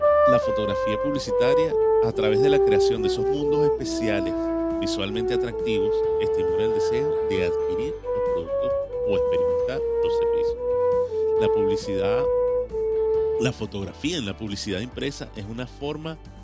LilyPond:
\new Staff \with { instrumentName = "horn" } { \time 4/4 \tempo 4 = 142 d''4 c''2 b'4 | a'4 g'2 fis'8 g'8 | a'4 e'2. | fis'4 a'2.~ |
a'2. b'4 | cis''4 b'2 ais'4~ | ais'4 b'4~ b'16 a'4.~ a'16 | b'2 a'2 | }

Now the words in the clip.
la fotografía publicitaria, a través de la creación de esos mundos especiales visualmente atractivos, estimula el deseo de adquirir los productos o experimentar los servicios. La publicidad la fotografía en la publicidad impresa es una forma